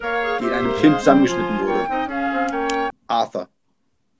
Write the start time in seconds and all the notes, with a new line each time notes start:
0.00 A#3 A#4 C#5 F5
0.22 G#4
0.39 C4 G4 C5 E5
0.63 A#3
0.81 G#3 G#4 F5
1.02 G3 C4 G5
1.23 F3 F4 G#5
1.65 A#3 C#5 G5
1.87 C4 D#4 D#5
2.05 C#4 G#4 F5
2.32 C4
2.51 A#3 C#5 G5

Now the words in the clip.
die in einem Die Film Kelten? zusammengeschnitten wurde. Arthur.